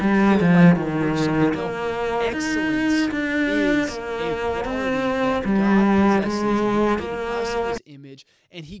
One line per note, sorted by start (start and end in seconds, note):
0.00 0.39 G3
0.40 0.75 F3
0.75 1.53 D#3
1.54 2.32 A#3
2.32 3.10 D#4
3.11 3.87 D4
3.87 4.64 A#3
4.64 5.42 C4
5.44 6.22 G3
6.23 6.98 G#3
6.98 7.76 A#3